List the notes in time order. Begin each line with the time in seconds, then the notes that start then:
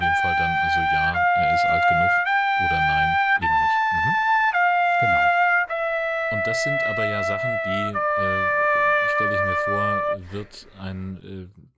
0.00 G5
1.14 F5
2.25 G5
3.41 A5
4.53 F5
5.69 E5
7.93 D5